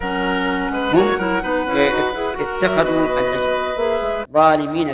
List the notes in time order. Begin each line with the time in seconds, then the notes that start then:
0.00 F#3 C#4 A#4 F#5
0.70 G#3 B4
0.95 A#3 F#4 C#5
1.17 F#3 E4 A#4
1.41 B3 D#4 B4
1.65 C#4 E4
1.88 D#4 F#4
2.13 E4 G#4
2.32 F#4 A#4
2.59 F#3 E5
2.82 B3 B4 D#5
3.75 A#3 G#4 E5
4.01 G#3